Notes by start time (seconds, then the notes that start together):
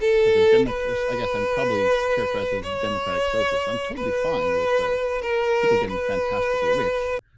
0.00 A4
0.66 B4
2.63 C#5
3.96 B4
5.21 A#4
5.88 B4